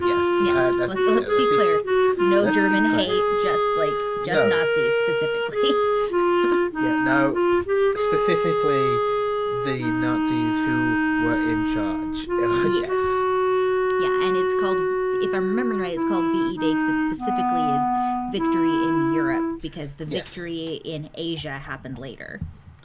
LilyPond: \new Staff \with { instrumentName = "clarinet" } { \time 4/4 \tempo 4 = 98 f'4. fis'8 gis'4 fis'8 f'8 | dis'4 gis'2 ais'4~ | ais'4 gis'4 f'4 dis'4 | f'8 g'8 gis'2. |
dis'1 | f'4 fis'2.~ | fis'2 e'4 dis'4 | b2 e'2 | }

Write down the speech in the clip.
Yes. Yeah. Uh, that's- let's yeah, let's be clear. No German clear. hate, just like just No. Nazis specifically. Yeah. No. Specifically, the Nazis who were in charge. Uh, Yes. yes. Yeah, and it's called if I'm remembering right, it's called VE Day because it specifically is victory in Europe because the Yes. victory in Asia happened later.